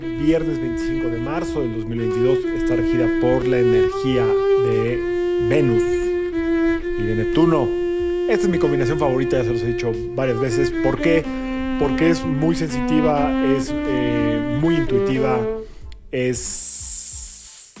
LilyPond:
\new Staff \with { instrumentName = "viola" } { \time 4/4 \tempo 4 = 123 e'1 | fis'4 e'2 fis'4 | g'2 f'2~ | f'4 e'4 f'2~ |
f'1~ | f'4 g'8 f'8 e'8 d'8 c'4~ | c'2 b4 c'4 | d'2 e'8 g8 a4 | }